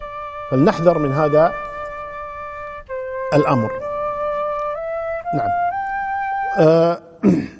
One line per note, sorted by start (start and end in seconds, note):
0.00 2.83 D5
2.88 3.80 C5
3.80 4.74 D5
4.74 5.22 E5
5.23 5.71 F5
5.71 6.65 G5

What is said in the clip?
فلنحذر من هذا الأمر. نعم. آه